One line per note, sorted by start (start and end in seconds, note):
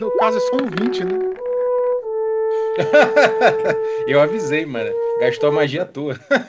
0.00 0.67 B4
0.69 1.36 F#4
1.37 2.02 B4
2.02 4.69 A4
4.75 5.36 A#4
5.36 5.67 A4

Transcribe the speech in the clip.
no caso é só um 20, né? eu avisei, mano. Gastou a magia.